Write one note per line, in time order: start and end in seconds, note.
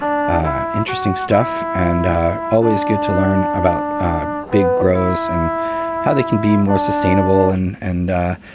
0.00 0.44 D4
0.44 0.87 E4
0.87 1.31 F#4
1.31 2.61 E4
2.61 4.47 D4
4.50 4.93 B3
4.93 6.67 E4
6.67 7.54 D4